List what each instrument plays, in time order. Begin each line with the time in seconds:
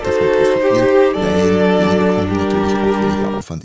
0.00 cello D#4, viola F#4, violin A4 C5
0.61 viola G4, violin G4
1.13 cello F#3, viola D4, violin A4 D5
2.29 cello G3, violin G4 A#4